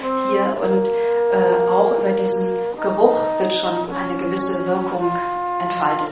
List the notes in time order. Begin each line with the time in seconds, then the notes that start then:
0.00 C4
0.57 A#3
2.77 D#4
3.90 C#4
4.99 F4